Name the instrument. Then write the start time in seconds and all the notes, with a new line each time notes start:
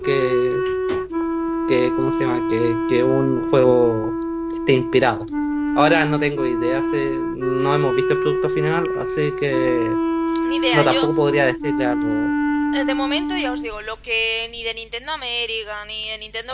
clarinet
0.00 F#4
1.10 E4
5.28 D4
6.33 E4
7.38 F#4
9.48 E4
11.58 D4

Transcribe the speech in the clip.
que que ¿cómo se llama? Que, que un juego que esté inspirado. Ahora no tengo idea, hace, no hemos visto el producto final, así que Ni idea. no yo- tampoco podría decirle algo. Eh, De momento ya os digo, lo que ni de Nintendo América, ni de Nintendo